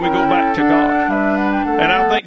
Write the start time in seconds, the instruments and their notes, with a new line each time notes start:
0.00 bassoon C#4, clarinet E4, oboe A#4, flute G5
0.27 oboe A4
0.54 clarinet D4, bassoon D4, flute F#5
1.07 bassoon G3, oboe B4, flute E5
1.36 flute F#5
1.51 flute G5
1.63 bassoon A3, oboe A4, flute F#5
1.93 clarinet B3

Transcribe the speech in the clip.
we go back to God. And I thank